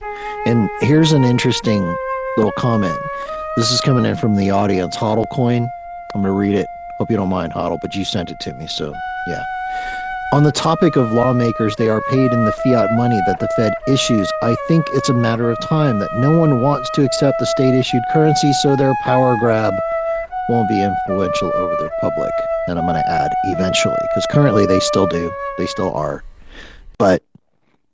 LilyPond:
\new Staff \with { instrumentName = "flute" } { \time 4/4 \tempo 4 = 74 gis'4 ais'4 c''4 cis''4 | dis''4 f''2.~ | f''2. fis''4~ | fis''4 dis''4. cis''8 dis''8 e''8 |
fis''8 e''8 dis''4 cis''4 dis''4~ | dis''4 e''4 fis''4 gis''4 | e''4 fis''4 d''4 e''4 | fis''4 e''4 d''4 cis''4 | }